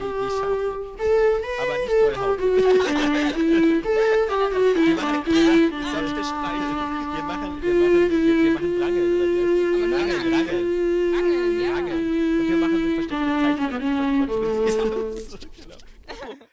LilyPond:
\new Staff \with { instrumentName = "viola" } { \time 4/4 \tempo 4 = 126 g'2 a'4 b'4 | a'8 g'8 fis'4 d'4 e'4 | a'4 g'8 fis'8 e'8 d'8 e'4 | d'1 |
f'4 e'4 f'2~ | f'4. e'8 f'2~ | f'4 e'2~ e'8 d'8~ | d'8 cis'16 b16 cis'4 a2 | }